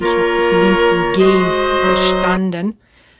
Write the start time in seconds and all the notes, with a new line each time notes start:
0.00 A#3 F4 A#4 C#5
1.18 G#3 F#4 C5 D#5
1.81 F#3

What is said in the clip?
Ich habe das LinkedIn Game verstanden.